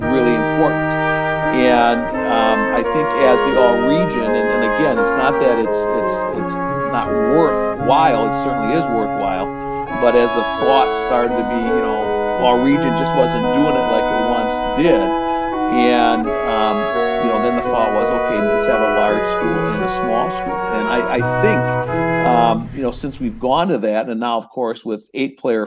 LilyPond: <<
  \new Staff \with { instrumentName = "flute" } { \time 4/4 \tempo 4 = 85 ais'2. c''4 | cis''4 dis''4 c''4 ais'4 | c''4 cis''4 dis''4 f''4~ | f''4~ f''16 gis'8. gis''4 fis''4~ |
fis''2 gis''4 fis''4~ | fis''4 gis''4 fis''4 e''4~ | e''4 dis''4 e''4 dis''8 cis''8~ | cis''2 b'2 | }
  \new Staff \with { instrumentName = "oboe" } { \time 4/4 g'2. a'4 | ais'2 gis'4 f'8 g'8 | gis'1~ | gis'2 cis''2 |
b'1~ | b'2. cis''4~ | cis''4 b'2.~ | b'4 ais'4 fis'4 gis'4 | }
  \new Staff \with { instrumentName = "trombone" } { \time 4/4 dis'1 | f'4 dis'2 cis'4 | dis'4 cis'4. c'8 cis'4~ | cis'2 e'2 |
dis'8 cis'8 dis'4 e'4 dis'4~ | dis'4 e'4 fis'4 gis'4 | fis'2 e'8 fis'8 gis'4 | fis'4. e'8 dis'4 e'4 | }
  \new Staff \with { instrumentName = "tuba" } { \time 4/4 dis2 dis'8 cis'8 c'4 | ais8 gis8 g4 gis4 ais4 | gis8 fis8 f8 cis8 gis4 cis4~ | cis2 cis'4 a4 |
b8 a8 gis8 fis8 e4 b4~ | b4 e'4 dis'4 cis'4 | ais4 b8 ais8 gis4 fis8 e8 | fis2 b,4 e4 | }
>>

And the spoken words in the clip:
really important. And um, i think as the all region and, and again it's not that it's it's it's not worthwhile it certainly is worthwhile but as the thought started to be you know all region just wasn't doing it like it once did. And um, you know, then the thought was, okay, let's have a large school and a small school. And I, I think, um, you know, since we've gone to that, and now, of course, with eight player